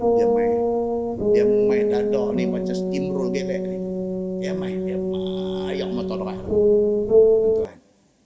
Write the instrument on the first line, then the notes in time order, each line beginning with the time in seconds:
tuba
0.00 A#3
1.19 G#3
2.34 F#3
6.48 G#3
7.08 A3